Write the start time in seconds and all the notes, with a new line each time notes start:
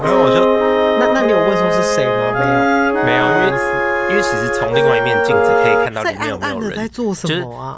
0.00 C4 G#4 D#5
0.58 D#4
1.17 G#3 G#4 C5
2.33 C#4 C#5 F5
2.92 D#4 F#5
3.50 F4 G#5
4.69 A#3 A#4 G5
5.28 G#4 F5